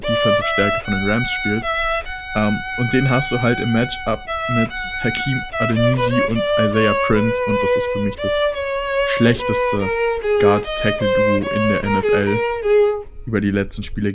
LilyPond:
\new Staff \with { instrumentName = "violin" } { \time 4/4 \tempo 4 = 147 d''4 e''4 fis''2 | e''4 fis''2.~ | fis''2~ fis''8 e''4 fis''8~ | fis''4. e''8 d''8 b'8 cis''8 d''8~ |
d''8 cis''4 b'2~ b'8 | d''4 cis''2 b'4 | ais'4 gis'4 dis''4 c''4 | cis''4 ais'8 gis'8 ais'4 gis'4 | }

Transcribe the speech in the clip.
Defensive-Stärke von den Rams spielt. Ähm, und den hast du halt im Matchup mit Hakim Adeniji und Isaiah Prince und das ist für mich das schlechteste Guard-Tackle-Duo in der NFL über die letzten Spiele